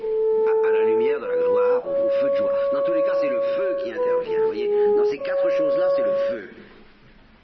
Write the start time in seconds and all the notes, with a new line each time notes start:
0.00 A4
1.22 B4
1.82 C#5
3.94 B4
4.25 A4
4.53 G#4
5.17 C#5